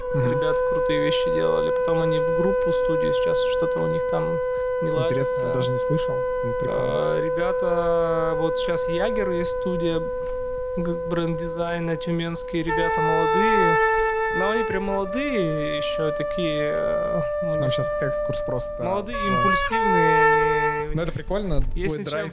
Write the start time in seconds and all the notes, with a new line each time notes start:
0.00 B4
12.67 A4
15.01 D5
19.11 C#5
19.70 A4